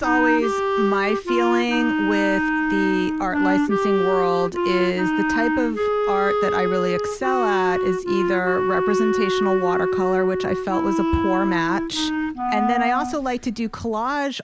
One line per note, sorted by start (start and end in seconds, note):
0.02 0.41 D#4
0.41 1.23 G4
1.24 1.65 F4
1.68 3.30 D#4
3.30 3.68 D4
3.68 4.50 G4
4.52 4.93 F4
4.94 5.73 D#4
5.73 7.17 G#4
7.20 8.02 F#4
8.02 8.42 F4
8.42 10.67 F#4
10.67 11.90 E4
11.91 12.32 D#4
12.34 13.16 B3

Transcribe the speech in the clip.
always my feeling with the art licensing world is the type of art that I really excel at is either representational watercolor, which I felt was a poor match and then I also like to do collage